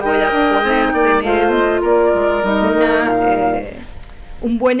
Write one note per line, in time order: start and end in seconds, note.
0.00 0.32 D#4
0.00 0.63 A#4
0.00 0.93 D#5
0.00 1.20 G5
0.32 0.61 D4
0.63 0.93 C4
0.63 1.23 D#4
0.93 1.22 A#3
0.93 1.23 D5
1.22 1.82 A3
1.22 2.43 F4
1.22 1.81 C5
1.22 1.50 F5
1.50 1.80 D#5
1.81 2.13 A#3
1.81 3.61 A#4
1.81 2.44 D5
2.14 2.43 G#3
2.43 2.73 G3
2.43 3.62 D#4
2.43 3.03 D#5
2.73 3.02 D#3
3.02 3.62 A#2
3.02 3.63 F5